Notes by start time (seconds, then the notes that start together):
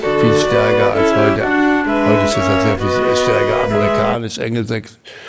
0.00 D3 F#4 A4 D5
0.47 B3 B4
0.92 C#4 E4 A4 E5
1.15 G4
1.39 D4 F#4 F#5
1.85 G#3 B4 E5
2.31 A#3 C#4 C#5
2.76 B3 F#4 B4 D#5
3.47 A#3
3.67 G#3 G#4 E5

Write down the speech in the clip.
viel stärker als heute Heute ist es ja sehr viel stärker amerikanisch, engelsächsisch.